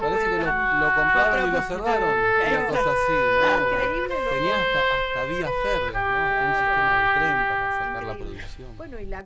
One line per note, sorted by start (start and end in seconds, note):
0.00 0.44 A4
0.44 1.81 F#4
1.85 2.73 A4
2.73 4.09 B4
4.09 5.45 C5
5.45 5.90 B4
5.93 8.20 G4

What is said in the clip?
Parece fue que tan... lo, lo compraron y lo cerraron. Una cosa así, ¿no? Ah, increíble lo Tenía hasta, hasta vías férreas, ¿no? Hasta un sistema de tren para sacar la producción. Bueno, y la